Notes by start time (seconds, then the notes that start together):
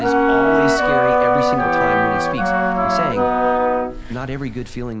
0.00 A#3 C#4 F#4 F#5
0.42 E5
0.78 B3 D5
1.56 E3 G4 C#5
2.35 F#3 A#3 F#4
2.75 E4
3.10 B2 B3 D#4 B4